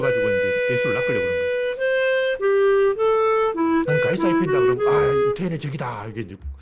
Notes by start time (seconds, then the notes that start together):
0.00 B4
1.77 C5
2.39 G4
2.95 A4
3.54 E4
3.85 B4
4.17 E4
4.44 F#4
4.76 G#4